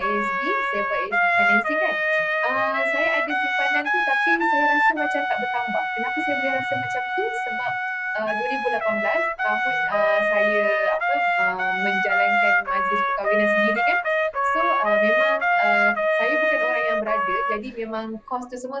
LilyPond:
\new Staff \with { instrumentName = "trumpet" } { \time 4/4 \tempo 4 = 109 cis''2 f''4 dis''4~ | dis''4 e''4 fis''4 gis''4 | a''4 fis''2.~ | fis''2. gis''4 |
e''4 fis''4 dis''2 | f''4 fis''4 f''4 cis''4 | dis''4 f''8 dis''8 cis''4 dis''4 | f''4 dis''2 cis''4 | }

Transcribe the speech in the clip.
ASB, saya buat ASB financing kan. Uh, saya ada simpanan tu tapi saya rasa macam tak bertambah. Kenapa saya boleh rasa macam tu? Sebab uh, 2018 tahun uh, saya apa uh, menjalankan majlis perkahwinan sendiri kan. So uh, memang uh, saya bukan orang yang berada jadi memang kos tu semua